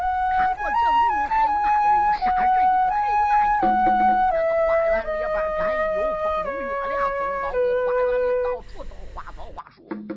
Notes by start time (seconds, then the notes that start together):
0.00 F#5
0.56 G#5
0.73 A#5
1.08 G#5
1.29 A5
1.46 G#5
2.19 F#5
2.90 G#5
3.60 F#5
4.31 E5
5.03 D#5
6.44 C#5
7.52 B4